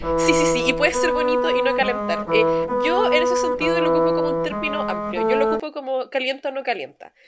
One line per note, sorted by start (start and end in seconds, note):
0.01 0.91 E3
0.91 1.80 B3
1.80 2.24 G#3
2.26 2.66 E3
2.66 3.56 B3
3.59 4.48 E3
4.49 5.14 G#3
5.14 5.59 A3